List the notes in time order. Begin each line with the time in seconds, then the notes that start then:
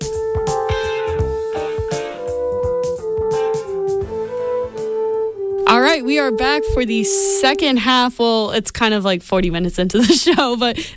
0.00 A4
2.15 B4
3.00 A4
3.64 G4
4.08 A4
4.27 B4
4.71 A4
5.34 G4
6.00 A4
6.86 G4